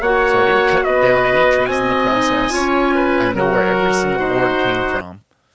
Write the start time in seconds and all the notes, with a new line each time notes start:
0.00 A#3 F#4 C#5 F#5
0.84 B3 B4 D#5
1.65 C4 D#5 G#5
2.10 D#4
2.49 C#4 F4 C#5
2.94 B4
3.34 F#3 F#4 A#4 F#5
4.18 D#4 C5